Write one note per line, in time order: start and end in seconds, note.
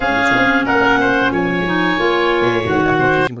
0.00 0.33 C#4
0.00 1.66 C#4
0.00 0.65 G#4
0.00 0.65 F5
0.34 0.66 C4
0.65 1.31 A#3
0.65 0.98 A#4
0.65 1.31 F#5
1.00 1.32 C5
1.31 1.97 F3
1.31 2.97 C#5
1.31 2.64 G#5
1.66 1.98 D#4
1.98 2.65 A#3
1.98 2.63 F4
2.63 3.27 D#3
2.63 3.27 F#4
2.63 3.27 F#5
2.98 3.27 C5